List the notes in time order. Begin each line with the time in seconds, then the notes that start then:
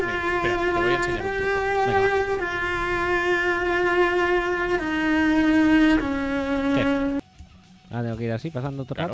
0.00 F4
1.19 G4
2.39 F4
4.79 D#4
5.99 C#4